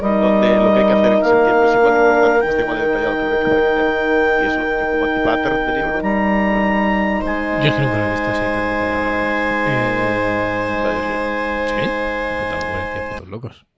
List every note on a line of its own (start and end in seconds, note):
0.00 1.21 G3
0.00 1.81 D#4
0.00 7.20 A#4
0.00 1.22 D#5
1.22 2.43 A#3
1.22 2.41 F5
1.81 2.41 D4
2.41 6.02 D#3
2.41 13.19 D#4
2.41 6.00 G5
6.02 7.22 G3
6.02 7.22 A#5
7.20 13.19 G#3
7.20 13.19 C5
7.20 13.19 G#5